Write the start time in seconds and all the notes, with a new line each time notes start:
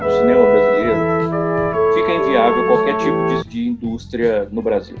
0.00 G#3 B3 B4 E5
0.84 E3 E4 A4
1.31 G#4 D5
1.72 A3 A4 C#5
2.16 G3
2.58 F#3 A3
2.99 E3 G4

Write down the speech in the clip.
do cinema brasileiro, fica inviável qualquer tipo de, de indústria no Brasil.